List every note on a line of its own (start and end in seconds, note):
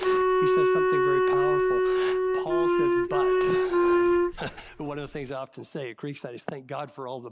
0.00 2.45 F#4
2.45 3.07 F4
3.08 3.68 F#4
3.68 4.29 F4